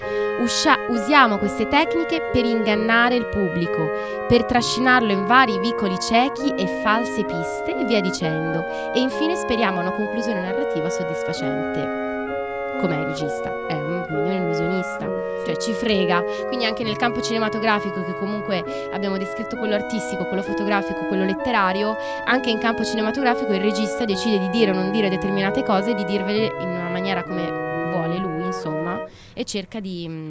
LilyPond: <<
  \new Staff \with { instrumentName = "trumpet" } { \time 4/4 \tempo 4 = 66 dis''4 f''2 dis''4~ | dis''4 cis''2 dis''4 | f''4 g''4 gis''4. fis''8~ | fis''4. f''4 fis''4 f''8~ |
f''8 dis''2 cis''4.~ | cis''8 e''4 fis''4 gis''4 a''8~ | a''8 gis''4 fis''4 gis''4. | fis''4 e''4 dis''4 cis''8 dis''8 | }
  \new Staff \with { instrumentName = "horn" } { \time 4/4 c''4 cis''2. | c''4 gis'4 ais'4. gis'8~ | gis'4 cis''2 c''8 cis''8~ | cis''8 dis''4 cis''4. c''8 cis''8~ |
cis''4. c''4 gis'4.~ | gis'4. b'2 cis''8~ | cis''8 gis'4 cis''4 b'4.~ | b'4. ais'8 b'4 ais'4 | }
  \new Staff \with { instrumentName = "trombone" } { \time 4/4 gis'2 ais'2 | gis'8 fis'8 f'2 dis'4~ | dis'4 cis'8 dis'8 f'4 dis'8 ais'8~ | ais'8 gis'2 fis'4 gis'8~ |
gis'8 ais'4 gis'8 fis'8 e'4.~ | e'4. dis'4 e'4.~ | e'4 dis'8 cis'4 fis'4. | dis'4 e'4 fis'4. dis'8 | }
  \new Staff \with { instrumentName = "tuba" } { \time 4/4 gis4 cis'8 c'8 ais8 gis8 fis4 | gis4 cis4 ais4 c'4 | cis'8 c'8 ais4 gis4. ais8~ | ais8 c'4 cis'8 c'8 ais4 gis8~ |
gis8 fis4 gis4 cis4.~ | cis8 cis'4 b4 e'8 dis'8 cis'8~ | cis'8 b4 a4 fis8 dis4 | gis4 cis4 dis8 e8 fis4 | }
>>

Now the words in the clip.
Uscia- usiamo queste tecniche per ingannare il pubblico, per trascinarlo in vari vicoli ciechi e false piste e via dicendo. E infine speriamo a una conclusione narrativa soddisfacente. Com'è il regista? È un, quindi un illusionista, Mm, sì. cioè ci frega. Quindi anche nel campo cinematografico, che comunque abbiamo descritto quello artistico, quello fotografico, quello letterario, anche in campo cinematografico il regista decide di dire o non dire determinate cose, di dirvele in una maniera come vuole lui, insomma, e cerca di... mm,